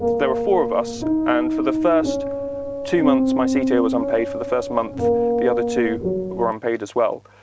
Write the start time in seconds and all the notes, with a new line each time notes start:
0.00 A#3
1.01 D#4
2.04 C#4
3.01 C4
3.98 C#4
4.98 A#3
6.03 F#3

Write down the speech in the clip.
there were four of us, and for the first two months, my CTO was unpaid. For the first month, the other two were unpaid as well.